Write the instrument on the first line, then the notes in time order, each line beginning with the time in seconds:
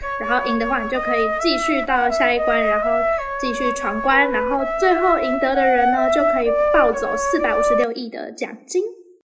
flute
0.01 C#5
0.94 D#5
1.39 E5
1.87 F#5
2.09 E5
2.35 D#5
2.82 E5
3.17 C#5
4.09 B4
4.57 E5
5.52 F#5
5.96 E5
6.45 D5
6.92 C#5
7.38 D5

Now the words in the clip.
然后赢的话你就可以继续到下一关，然后继续闯关，然后最后赢得的人呢就可以抱走四百五十六亿的奖金。